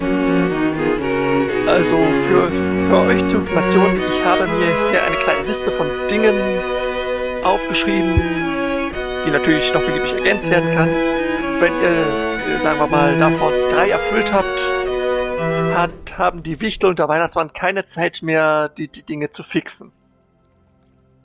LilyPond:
<<
  \new Staff \with { instrumentName = "violin" } { \time 4/4 \tempo 4 = 121 fis'4. gis'8 ais'4 gis'4~ | gis'4 fis'2 cis''4 | dis''4 e''2 dis''4~ | dis''2. gis''4~ |
gis''2 fis''2~ | fis''8 gis''16 a''16 gis''2. | fis''2 gis''4 dis''4 | f''4 fis''4 dis''4 e''4 | }
  \new Staff \with { instrumentName = "violin" } { \time 4/4 cis'4 dis'8 f'8 fis'2 | f'4 cis'2 ais'4 | fis'4 b'4 cis''4 b'4~ | b'1~ |
b'4 cis''4 dis''2~ | dis''4 b'2 cis''4~ | cis''4 b'2.~ | b'4 cis''4 b'2 | }
  \new Staff \with { instrumentName = "viola" } { \time 4/4 ais4. b8 cis'4 dis'4 | cis'8 b8 ais2 fis'4 | dis'4 gis'4 fis'2~ | fis'2. e'4~ |
e'2 fis'2~ | fis'4 e'2.~ | e'4 dis'4 e'4 fis'4 | gis'4 fis'2 g'4 | }
  \new Staff \with { instrumentName = "cello" } { \time 4/4 fis8 f8 dis4 cis4 b,4 | cis4 fis,2 fis4 | b8 ais8 gis4 ais4 b4~ | b2. e'4~ |
e'8 dis'8 cis'4 b2~ | b4 e4 e'8 dis'8 cis'8 b8 | a4 b4 e4 b4 | ais8 gis8 ais4 b4 e4 | }
>>